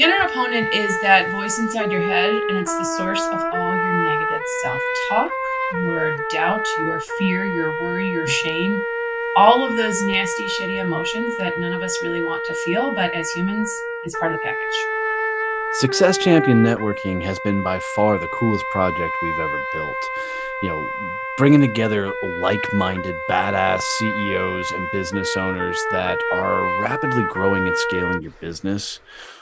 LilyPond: \new Staff \with { instrumentName = "trumpet" } { \time 4/4 \tempo 4 = 68 a'2 gis'4 e'4 | a'4 b'4 c''8 ais'8 a'4 | ais'1~ | ais'1 |
a'2 g'4 c''4~ | c''1~ | c''4 b'4 c''2~ | c''8 ais'8 a'8 ais'8 c''8 a'8 ais'4 | }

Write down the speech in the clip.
inner opponent is that voice inside your head, and it's the source of all your negative self-talk, your doubt, your fear, your worry, your shame, all of those nasty, shitty emotions that none of us really want to feel, but as humans, is part of the package. Success Champion Networking has been by far the coolest project we've ever built. You know, bringing together like minded, badass CEOs and business owners that are rapidly growing and scaling your business.